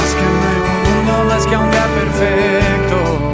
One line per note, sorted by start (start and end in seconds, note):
0.00 0.24 D3
0.00 1.04 F#4
0.00 2.11 A4
0.00 1.05 D5
0.24 0.50 E3
0.52 0.79 F#3
0.80 1.05 G3
1.04 1.31 A3
1.04 1.57 E4
1.04 1.57 C#5
1.32 1.57 G3
1.57 1.83 F#3
1.57 3.14 D4
1.57 2.09 D5
1.85 2.10 D3
2.10 3.14 G3
2.10 3.14 G4
2.10 3.14 B4